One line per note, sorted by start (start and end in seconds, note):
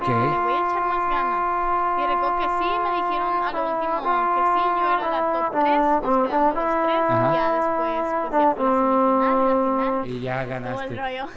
0.00 3.52 F4
3.52 4.03 E4
4.03 5.01 F4
5.01 5.51 E4
5.52 6.02 D4
6.04 6.29 C4
6.30 6.54 D4
6.54 8.31 E4
8.31 8.56 D4
8.56 10.08 C4